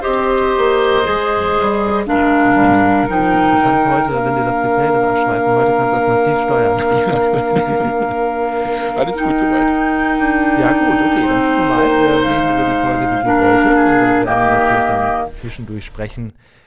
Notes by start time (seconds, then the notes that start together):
0.00 C4 G4 C5 D#5
0.57 A#3
1.04 G#3 G#4
1.60 G3
2.06 G#3 D4 A#4 F5
2.54 G3
3.08 F3 D#4 G5
3.58 D#3
4.09 A#3 D4 F5
9.15 D#4 G5
10.18 D4
11.21 C4 C5
11.74 A#3
12.22 G#3 F5
13.24 A#3 D4 A#4
13.75 G#4
14.24 D#3 A#3 G4 D#5